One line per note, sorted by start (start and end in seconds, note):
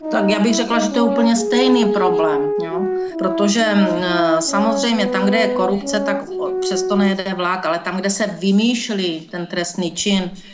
0.00 0.44 D#4
0.45 0.67 E4
0.70 0.89 D#4
0.89 1.33 C#4
1.35 2.69 G#4
2.69 3.10 F#4
3.10 3.54 E4
3.58 4.02 D#4
4.02 4.45 E4
4.45 4.88 C#4
4.88 5.77 B3
5.80 6.25 C#4
6.27 7.16 F#4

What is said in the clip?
Tak já bych řekla, že to je úplně stejný problém. Jo? Protože mm, samozřejmě tam, kde je korupce, tak přesto nejede vlak, ale tam, kde se vymýšlí ten trestný čin